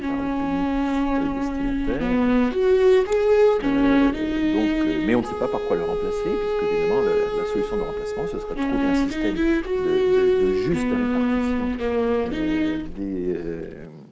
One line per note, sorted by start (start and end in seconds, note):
0.00 1.99 C#4
1.99 2.51 B3
2.51 3.05 F#4
3.06 3.59 G#4
3.61 4.13 C#4
4.13 5.20 D#4
5.23 8.55 G#4
8.55 9.09 C#4
9.10 9.35 D#4
9.35 9.62 E4
9.64 10.71 F#4
10.72 11.79 B3
11.79 12.31 A#3
12.31 12.85 D#4